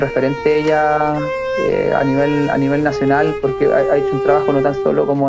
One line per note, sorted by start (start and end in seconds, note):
0.00 1.13 A#4
1.14 1.70 C5
1.70 2.84 A#4
2.87 3.43 G#4
3.43 5.14 G4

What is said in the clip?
referente ella eh, a, nivel, a nivel nacional porque ha, hecho un trabajo no tan solo como